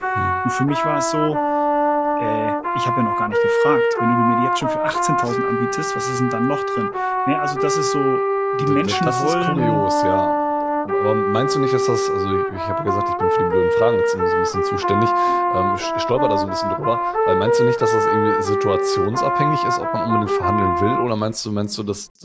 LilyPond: \new Staff \with { instrumentName = "trombone" } { \time 4/4 \tempo 4 = 91 fis'4 e'4 d'2 | f'4 ais'4 f'4 dis'8 f'8 | g'2~ g'8 fis'4 g'8~ | g'4. fis'4 d'4.~ |
d'8 g'2~ g'8 e'8 f'8 | a'8 ais'4 a'8 g'8 f'4. | e'8 d'8 e'8 f'8 a'8 ais'8 a'4 | g'4 f'4 e'8 f'16 g'16 f'4 | }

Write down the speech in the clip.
Hm. Nur für mich war es so, äh, ich habe ja noch gar nicht gefragt. Wenn du mir jetzt schon für 18.000 anbietest, was ist denn dann noch drin? Ne, also das ist so, die Menschen das wollen. Das ist kurios, ja. Aber meinst du nicht, dass das, also ich, ich habe ja gesagt, ich bin für die blöden Fragen jetzt ein bisschen zuständig, ähm, stolper da so ein bisschen drüber, weil meinst du nicht, dass das irgendwie situationsabhängig ist, ob man unbedingt verhandeln will, oder meinst du, meinst du, dass